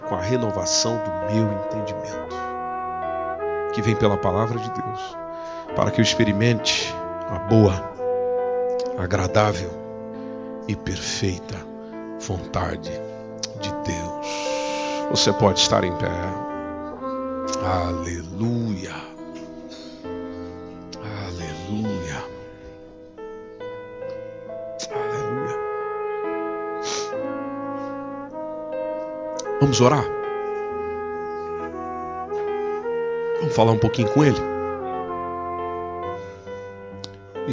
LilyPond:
\new Staff \with { instrumentName = "trombone" } { \time 4/4 \tempo 4 = 53 dis'2 fis'4 gis'4 | fis'8 e'8 dis'4 e'4 b4 | a1 | d'2. c'4 |
dis'1~ | dis'2 gis'2 | cis'4 dis'4 gis'2 | fis'8 gis'8 ais'4 gis'8. fis'16 f'4 | }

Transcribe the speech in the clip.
com a renovação do meu entendimento, que vem pela palavra de Deus, para que eu experimente a boa, agradável e perfeita vontade de Deus. Você pode estar em pé. Aleluia. Vamos orar? Vamos falar um pouquinho com Ele? E